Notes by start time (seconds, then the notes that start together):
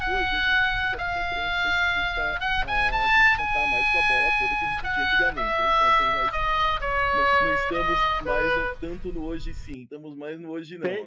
0.00 F#5
0.97 F5
2.40 F#5
2.67 G#5
2.91 A5
3.37 G#5
4.83 F#5
5.36 E5
6.32 D#5
6.80 C#5
7.73 D#5
8.25 B4